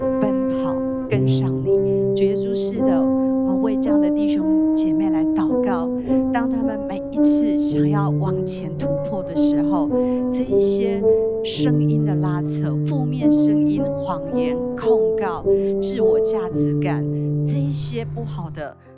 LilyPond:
\new Staff \with { instrumentName = "tuba" } { \time 4/4 \tempo 4 = 109 c'2 c4 g4~ | g4 c'2 d'4 | dis'2 b4 c'4 | cis'4 d'4 d4 fis4 |
cis'4 d'4 b4 g4 | a4 d2. | d'4 cis'4 b4 a4 | g4 a4 d2 | }